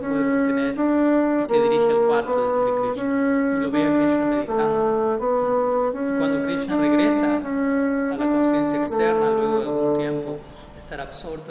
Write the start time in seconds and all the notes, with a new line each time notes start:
0.00 C#4
0.75 D4
1.48 A#3
2.25 B3
2.95 C#4
3.71 D4
4.47 A3
5.19 B3
5.92 C#4
6.68 D4
7.42 C#4
8.16 D4
8.89 A3
9.62 D3